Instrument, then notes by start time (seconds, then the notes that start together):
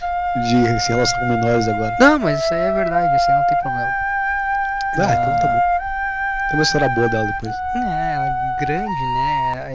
flute
0.00 F5
2.18 E5
2.90 F5
3.61 G5
5.06 F5
5.78 G5
7.43 F#5
8.86 A#5